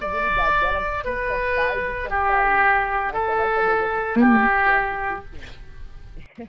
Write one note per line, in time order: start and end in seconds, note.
0.00 1.04 D5
1.04 2.09 B4
2.09 3.13 G4
3.13 4.18 A4
4.20 5.25 G4